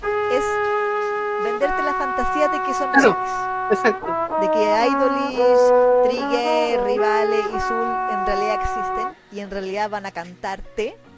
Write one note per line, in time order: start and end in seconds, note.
0.02 1.61 G#4
1.61 4.02 F#4
4.04 4.30 E4
4.30 4.79 D#4
4.79 5.33 C#4
5.36 6.16 B3
6.18 6.43 C#4
6.43 6.69 D#4
6.69 6.96 B3
6.96 7.50 G#4
7.52 9.12 F#4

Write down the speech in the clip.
es venderte la fantasía de que son Claro. reales. Exacto. De que Idolish, Trigger, Rivale y Zul en realidad existen y en realidad van a cantarte